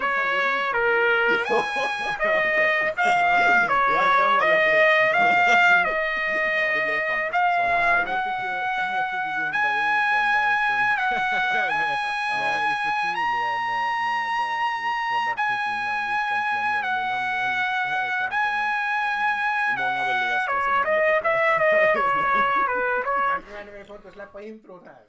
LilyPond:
\new Staff \with { instrumentName = "trumpet" } { \time 4/4 \tempo 4 = 82 cis''4 ais'4 gis''4 dis''4 | f''4 cis''4 dis''4 f''4 | dis''2 f''4 fis''4~ | fis''4 gis''2 fis''4 |
gis''2 ais''2~ | ais''4 gis''2 fis''4~ | fis''4 gis''2 fis''4 | cis''8 dis''8 e''8 dis''8 cis''4 b'8 cis''8 | }